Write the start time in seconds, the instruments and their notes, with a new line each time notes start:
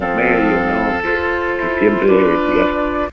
0.00 bassoon F3, clarinet C4, oboe A4, flute F5
1.03 bassoon F4, clarinet F4, flute C5
1.58 bassoon E4
2.06 bassoon D4, oboe B4, flute D5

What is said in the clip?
los medios, ¿no? que, que siempre, digas,